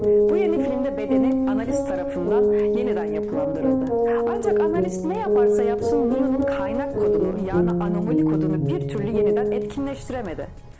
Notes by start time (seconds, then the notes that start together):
0.00 G#3
0.56 C#4
1.08 C4
1.68 C#4
2.24 G#3
3.33 C#4
3.61 C4
3.89 A#3
4.43 G#3
4.74 F#3
5.24 G#3
5.81 A#3
6.10 C4
6.38 C#4
6.94 G#3
7.18 F#3
7.52 F3
8.06 D#3
8.59 C#3
9.12 G#3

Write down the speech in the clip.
Bu yeni filmde bedeni analist tarafından yeniden yapılandırıldı. Ancak analist ne yaparsa yapsın Neo'nun kaynak kodunu yani anomali kodunu bir türlü yeniden etkinleştiremedi.